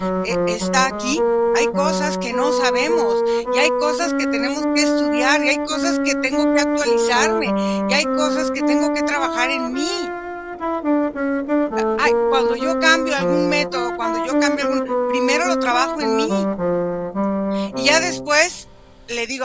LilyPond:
\new Staff \with { instrumentName = "bassoon" } { \time 4/4 \tempo 4 = 105 fis8 f8 fis8 gis8 ais4 fis4 | b4 ais4 b4 cis'4 | d'2 cis'4 d'4 | ais8 a8 g4 c'4 d'4 |
e'4 f'4. e'8 d'8 cis'8 | d'8 a8 ais4 c'4 f4 | f'8 e'8 d'8 c'8 b4 c'8 e'8 | a8 g8 f4 g4 c4 | }